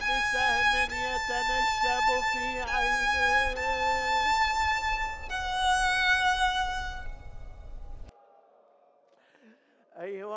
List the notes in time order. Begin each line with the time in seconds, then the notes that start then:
0.00 G#5
0.89 A5
2.67 G#5
3.55 A5
5.29 F#5